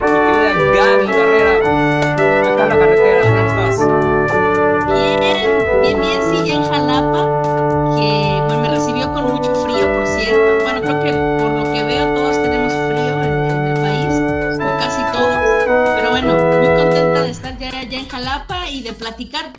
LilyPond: <<
  \new Staff \with { instrumentName = "trumpet" } { \time 4/4 \tempo 4 = 111 d''2 e''4 fis''4 | e''8 fis''16 g''16 e''2 d''4~ | d''4 e''2. | fis''1~ |
fis''2 e''2 | fis''1~ | fis''2. a''4 | gis''4 fis''4 e''2 | }
  \new Staff \with { instrumentName = "horn" } { \time 4/4 a'4 b'4 a'2 | b'4 a'4. g'8 fis'4 | a'4 b'4 a'2~ | a'1~ |
a'4 b'2 a'4~ | a'1~ | a'1 | b'4. a'8 gis'2 | }
  \new Staff \with { instrumentName = "trombone" } { \time 4/4 fis'4 g'4 cis'4 d'4~ | d'4. b8 cis'4 a4 | d'2 cis'8 b8 cis'4 | d'1~ |
d'2. cis'4 | d'1~ | d'2. e'4~ | e'4 dis'4 b2 | }
  \new Staff \with { instrumentName = "tuba" } { \time 4/4 d'4 g4 a4 d4 | g4 a4 a,4 d4 | fis4 g4 a8 g8 fis8 e8 | d1 |
d'4 b4 g4 a4 | d1~ | d2 d'4 cis'4 | b8 a8 b4 e2 | }
>>